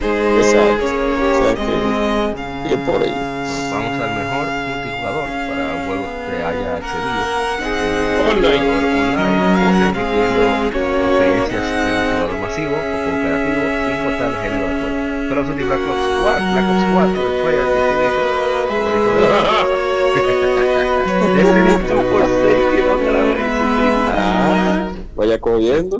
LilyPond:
<<
  \new Staff \with { instrumentName = "violin" } { \time 4/4 \tempo 4 = 77 c''4 cis''4 dis''4 f''4~ | f''1~ | f''8. fis''2 f''4 dis''16~ | dis''16 f''16 fis''16 f''4 cis''4 fis''4 e''16~ |
e''1 | fis''2 dis''2 | e''4 cis''4 dis''4 cis''4 | b'2 e''4 dis''4 | }
  \new Staff \with { instrumentName = "violin" } { \time 4/4 gis'4. g'8 gis'2~ | gis'1~ | gis'8. ais'4 gis'2 ais'16~ | ais'8. gis'4 fis'4 gis'4~ gis'16~ |
gis'1 | fis'4 ais'4 b'2~ | b'4 cis''4. b'4 ais'8 | fis'2 b'4 ais'4 | }
  \new Staff \with { instrumentName = "viola" } { \time 4/4 dis'4 cis'4 c'4 cis'4~ | cis'1~ | cis'4.~ cis'16 dis'4 cis'4~ cis'16~ | cis'8. c'4 cis'4 dis'4 cis'16~ |
cis'1~ | cis'4 fis'2. | gis'4 fis'2~ fis'8 e'8 | dis'4. cis'8 b4 dis'4 | }
  \new Staff \with { instrumentName = "cello" } { \time 4/4 gis4 ais4 gis4 cis4~ | cis2~ cis8. cis'4 b16~ | b8. ais4 c'4 cis'4 fis16~ | fis8. gis4 ais4 c'4 cis'16~ |
cis'1 | ais4 fis4 b4~ b16 ais8. | gis4 ais4 b4 fis4 | b,4 b8 a8 gis4 fis4 | }
>>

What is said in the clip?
Exacto. O sea que y es por ello. Bueno, vamos al mejor multijugador para un juego que haya accedido en Online. multijugador online y Oh. diseño, incluyendo experiencias de multijugador masivo o cooperativo, sin importar el género de juego. Call of Duty Black Ops 4, Black Ops 4 de Treyarch y Activision, favorito de Destiny 2 Forsaken otra vez, criminal. Ah, vaya cogiendo.